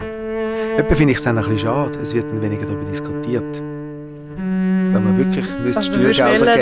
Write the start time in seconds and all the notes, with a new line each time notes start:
0.00 A3
1.10 D3
4.36 F#3
5.47 C#4